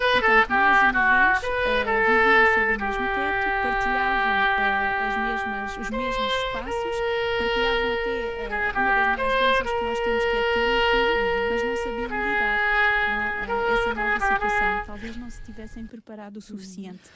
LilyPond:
\new Staff \with { instrumentName = "oboe" } { \time 4/4 \tempo 4 = 129 b'8 a'8 g'4 fis'4 b'4 | a'2 g'2~ | g'1~ | g'8. c''4. ais'4.~ ais'16~ |
ais'2~ ais'16 gis'8 g'4 c''16~ | c''8. ais'2.~ ais'16~ | ais'2 gis'2~ | gis'4 ais'4 gis'8 g'8 gis'4 | }